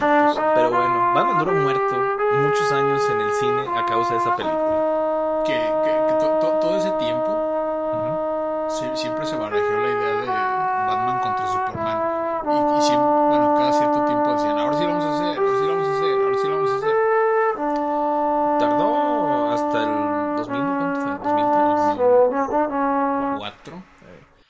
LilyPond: \new Staff \with { instrumentName = "trombone" } { \time 4/4 \tempo 4 = 82 d'8 dis'8 f'4 g'4 gis'4~ | gis'4 f'4 dis'2~ | dis'1~ | dis'4 gis'4 fis'2 |
e'4 d'2.~ | d'4 g'2 a'4 | d'1 | cis'4 d'4 b8 cis'16 d'16 cis'4 | }